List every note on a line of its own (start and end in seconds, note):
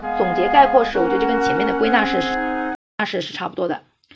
0.00 0.92 G#3
0.00 0.92 B3
0.00 0.92 G#4
0.00 0.92 F5
0.92 1.82 A#3
0.92 2.31 C#4
0.92 1.82 F#4
0.92 2.75 F#5
1.82 2.74 C4
1.82 2.75 G#4
2.31 2.75 D#4